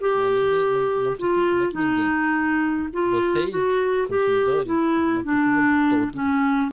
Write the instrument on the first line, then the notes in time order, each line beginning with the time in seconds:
clarinet
0.00 G4
1.18 F4
1.72 D#4
2.93 F4
3.49 F#4
4.08 G4
4.65 E4
5.23 D4
6.13 C#4